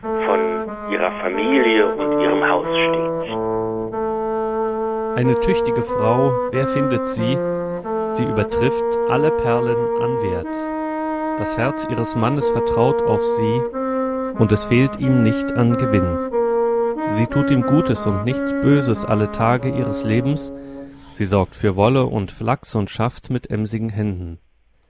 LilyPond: \new Staff \with { instrumentName = "bassoon" } { \time 4/4 \tempo 4 = 92 a4 gis4 a4 d4 | e4 a,4 a2 | ais4 b4 c'4 f4 | a4 ais2. |
dis'2. ais4~ | ais4 c'4 gis4 cis'4 | c'4 ais4 dis'8 cis'8 c'8 gis8 | cis'4 gis4 cis2 | }